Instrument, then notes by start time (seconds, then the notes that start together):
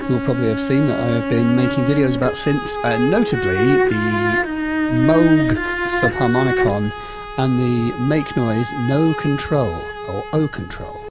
cello
0.00 C#4
2.23 G#4
3.32 F#4
3.89 F4
4.44 D#4
5.55 F4
6.11 F#4
6.68 G#4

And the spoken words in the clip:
You'll probably have seen that I have been making videos about synths, uh, notably the Moog Subharmonicon and the Make Noise No Control or O Control.